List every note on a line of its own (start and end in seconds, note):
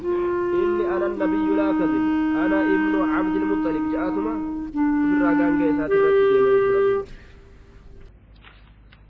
0.00 1.16 F4
1.16 4.68 D#4
4.73 5.87 D4
5.87 7.05 G4